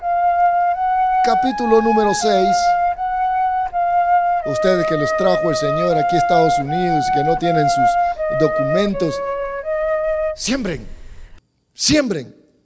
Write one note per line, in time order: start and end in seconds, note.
0.00 0.73 F5
0.73 1.46 F#5
1.46 2.20 G#5
2.20 2.94 F5
2.95 3.69 F#5
3.71 4.41 F5
4.41 5.89 D#5
5.89 6.63 F5
6.66 7.40 F#5
7.41 8.15 F5
8.15 8.90 D#5
8.91 9.62 C#5
9.62 10.36 D#5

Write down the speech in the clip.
Capítulo número 6. Ustedes que los trajo el Señor aquí a Estados Unidos que no tienen sus documentos, siembren, siembren,